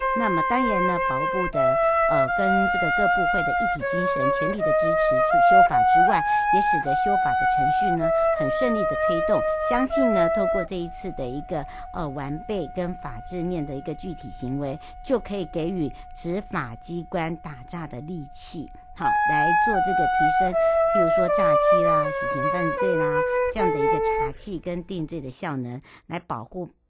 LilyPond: \new Staff \with { instrumentName = "flute" } { \time 4/4 \tempo 4 = 79 c''2 e''4 f''4~ | f''4 cis''4 dis''4 f''8 fis''8 | gis''4 fis''4. e''8 dis''4~ | dis''4 e''4 fis''2~ |
fis''1~ | fis''1~ | fis''4 gis''4 fis''4 e''4 | d''4 cis''4 b'4 a'4 | }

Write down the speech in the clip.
那么当然呢，法务部的呃跟这个各部会的一体精神，全力的支持修法之外，也使得修法的程序呢很。顺利的推动，相信呢，透过这一次的一个呃完备跟法制面的一个具体行为，就可以给予执法机关打诈的利器，好来做这个提升，譬如说诈欺啦、洗钱犯罪啦这样的一个查缉跟定罪的效能，来保护